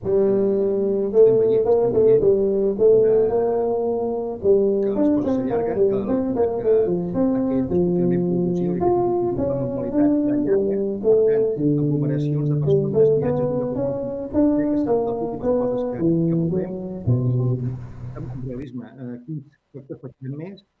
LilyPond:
\new Staff \with { instrumentName = "tuba" } { \time 4/4 \tempo 4 = 109 g2 a4 ais8 a8 | g4 a4 ais2 | g4 d'8 c'8 ais8 g8 c'8 ais8 | a8 f8 c'4 f2 |
f'4 cis'4 d'4 g4 | a4 d2 g8 a8 | b4 cis'4 d'4 ais4 | b4 e4 fis4 b,4 | }